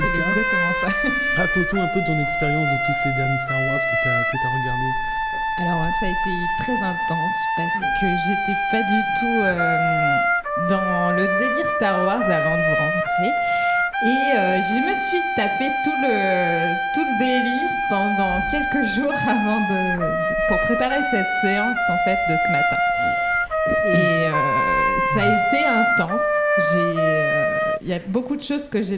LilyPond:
\new Staff \with { instrumentName = "trumpet" } { \time 4/4 \tempo 4 = 69 c''4 d''4 f''2 | e''4 a''2.~ | a''4 g''2 f''4 | d''2 dis''4 f''4 |
g''1~ | g''2 gis''4 dis''4 | fis''4 f''2 dis''4 | c''4 f''4 d''4 dis''4 | }